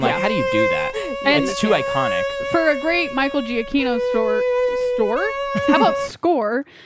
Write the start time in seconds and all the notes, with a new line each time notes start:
0.00 C5
0.93 C#5
3.78 B4
5.15 C#5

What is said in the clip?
Like, Yeah. how do you do that? And- it's too Yeah. iconic. For a great Michael Giacchino store store? How about score?